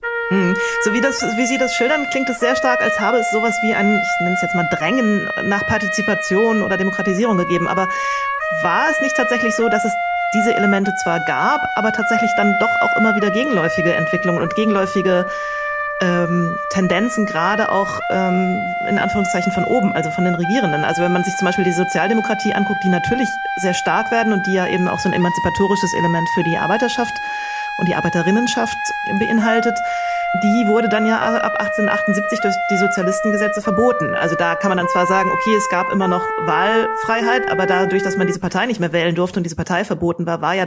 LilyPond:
\new Staff \with { instrumentName = "trumpet" } { \time 4/4 \tempo 4 = 50 ais'4 f''4 dis''8 f''4. | dis''2 cis''4 dis''4 | f''4 fis''4 f''4 dis''4 | d''2 dis''4 f''4~ |
f''4 g''2.~ | g''8 gis''8 ais''4 gis''2~ | gis''8 f''4. dis''4 f''8 dis''8 | d''4 c''4 a'4 g'4 | }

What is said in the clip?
Mhm. So wie das, wie Sie das schildern, klingt es sehr stark, als habe es sowas wie ein, ich nenne es jetzt mal Drängen nach Partizipation oder Demokratisierung gegeben. Aber war es nicht tatsächlich so, dass es diese Elemente zwar gab, aber tatsächlich dann doch auch immer wieder gegenläufige Entwicklungen und gegenläufige ähm, Tendenzen gerade auch ähm, in Anführungszeichen von oben, also von den Regierenden. Also wenn man sich zum Beispiel die Sozialdemokratie anguckt, die natürlich sehr stark werden und die ja eben auch so ein emanzipatorisches Element für die Arbeiterschaft und die Arbeiterinnenschaft beinhaltet, die wurde dann ja ab 1878 durch die Sozialistengesetze verboten. Also da kann man dann zwar sagen, okay, es gab immer noch Wahlfreiheit, aber dadurch, dass man diese Partei nicht mehr wählen durfte und diese Partei verboten war, war ja